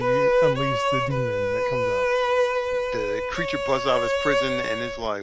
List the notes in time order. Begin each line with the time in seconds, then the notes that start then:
0.00 B4
0.55 C#5
1.10 B4
3.33 C#5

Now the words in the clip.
you unleash the demon that comes out. the creature busts out of his prison and is like,